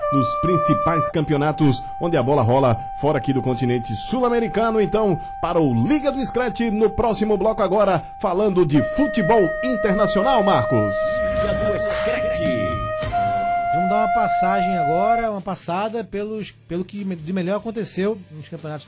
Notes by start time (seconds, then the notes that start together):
0.00 D5
1.09 G5
8.74 D#5
13.10 F5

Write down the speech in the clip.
nos principais campeonatos onde a bola rola fora aqui do continente sul-americano. Então, para o Liga do Scratch, no próximo bloco agora, falando de futebol internacional, Marcos. Liga do Scratch. Vamos dar uma passagem agora, uma passada pelos, pelo que de melhor aconteceu nos campeonatos